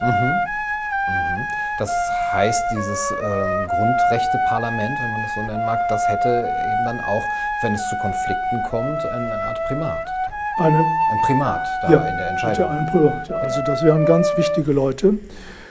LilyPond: \new Staff \with { instrumentName = "flute" } { \time 4/4 \tempo 4 = 131 f''4 gis''4 g''4 gis''4 | f''2 cis''4 dis''4 | f''4 fis''4 gis''2 | f''2 fis''4 gis''4~ |
gis''4 fis''2 e''4~ | e''2 fis''8 gis''8 a''4~ | a''4 fis''2.~ | fis''4 e''4. d''4. | }